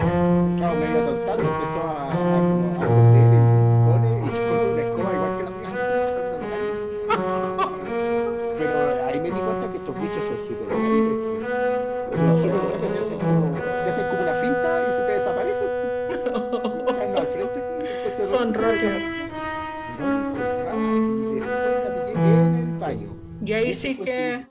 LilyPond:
\new Staff \with { instrumentName = "double bass" } { \time 4/4 \tempo 4 = 84 f4 ais4 dis4 f4 | ais,2 ais4 fis4 | b4 gis4 fis4 ais4 | b4 fis4 gis4 a4 |
b4 e8 fis8 gis8 e8 b4~ | b1~ | b2 e'4 dis'4 | cis'8 b8 a4 b4 e4 | }